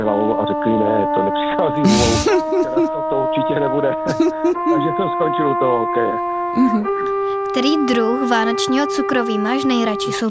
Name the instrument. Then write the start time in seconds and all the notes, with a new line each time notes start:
trombone
0.00 D4
2.28 D#4
4.53 F4
6.83 G4